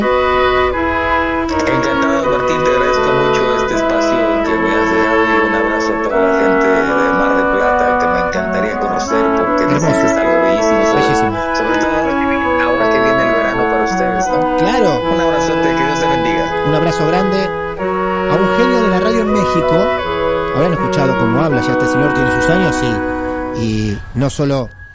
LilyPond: <<
  \new Staff \with { instrumentName = "flute" } { \time 4/4 \tempo 4 = 81 dis''4 b'4 cis''4 dis''4~ | dis''4 e''4 cis''2~ | cis''16 e''4 d''2 cis''8.~ | cis''4~ cis''16 e''4. fis''8 gis''8.~ |
gis''4~ gis''16 e''4 fis''4.~ fis''16~ | fis''16 gis''2.~ gis''8. | cis''2 dis''8 e''8 cis''4~ | cis''4 b'2. | }
  \new Staff \with { instrumentName = "oboe" } { \time 4/4 b'4 gis'4 ais'4 b'4~ | b'2 a'2~ | a'16 fis'2.~ fis'8.~ | fis'16 e'4 a'8 gis'8 cis''4 b'8.~ |
b'16 cis''2. b'8.~ | b'1 | ais'2 b'2 | ais'4 fis'2. | }
  \new Staff \with { instrumentName = "clarinet" } { \time 4/4 fis'4 e'2 fis'4~ | fis'4 e'2.~ | e'16 cis'2 b4 a8 b16~ | b16 cis'8 d'8 e'2~ e'8.~ |
e'2.~ e'16 dis'8.~ | dis'16 e'2 gis'4.~ gis'16 | fis'2. gis'4 | fis'8 e'8 dis'2. | }
  \new Staff \with { instrumentName = "bassoon" } { \time 4/4 b4 e'4 dis'8 cis'8 b4 | a4 gis4 a2~ | a16 ais4 b2 fis8 gis16~ | gis16 a8 b8 cis'8 b8 a4 e'8 dis'16~ |
dis'16 cis'8 b8 a8 gis8 a8 fis8 b8.~ | b16 e2.~ e8. | fis2 b4 e4 | fis4 b,2. | }
>>